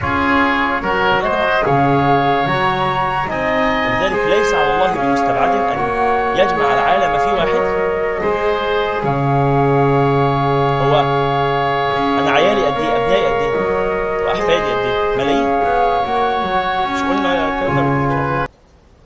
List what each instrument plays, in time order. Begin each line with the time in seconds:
0.00 double bass C#4, trombone F4, oboe G#4, flute C#5
0.81 double bass F#3, trombone F#4, oboe A#4
1.24 oboe C5, flute D#5
1.62 double bass C#3, trombone G#4, oboe C#5, flute F5
2.45 double bass F#3, trombone F#4, flute A#5
3.26 double bass C4, trombone D#4, oboe D#5, flute G#5
4.10 double bass G#3, trombone G#4, oboe C5
4.54 flute F#5
4.93 double bass C#4, oboe C#5, flute F5
5.32 double bass C4
5.74 double bass A#3, trombone F#4, flute F#5
6.56 double bass G#3, trombone G#4, flute F5
7.37 double bass F#3, trombone A#4, flute D#5
8.21 double bass G#3, trombone G#4, oboe C5
9.03 double bass C#3, oboe C#5, flute F5
11.93 double bass C#4
12.34 double bass C4
12.75 double bass A#3, trombone A#4
13.13 double bass G#3
13.52 double bass F#3, flute D#5
14.37 double bass G#3, trombone G#4, oboe C5
15.19 double bass C#4, oboe C#5, flute F5
15.63 double bass B3
16.03 double bass A#3, trombone F#4, flute F#5
16.42 double bass F#3
16.83 double bass C#4, flute G#5
17.66 double bass C#3, trombone F4
18.09 oboe B4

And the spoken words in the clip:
بني آدم واحد. واحد. ولذلك ليس على الله بمستبعد أن يجمع العالم في واحد. هو أنا عيالي قد إيه؟ أبنائي قد إيه؟ وأحفادي قد إيه؟ ملايين. مش قلنا الكلام ده قبل كده؟ شرحناه.